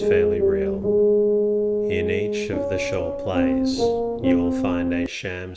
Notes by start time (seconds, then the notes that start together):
0.00 G#3
0.38 G3
0.82 G#3
2.52 C#4
3.33 C4
3.78 A#3
4.23 C4